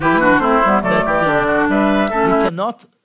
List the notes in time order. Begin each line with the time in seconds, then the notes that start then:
0.00 E3 E4 G4 B4
0.20 D4 F#4
0.38 A3 C4 E4 C5
0.65 G3 B3
0.81 F#3 A3 A4 D5
1.05 E3 G4
1.25 D3 D4
1.46 F#4
1.68 G3 B4 E5
2.09 A3 C#4 A4
2.29 E4